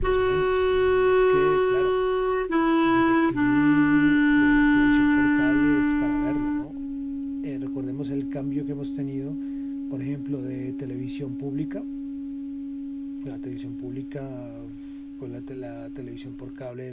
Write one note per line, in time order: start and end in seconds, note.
0.02 2.48 F#4
2.48 3.32 E4
3.33 6.64 D4
6.64 16.64 C#4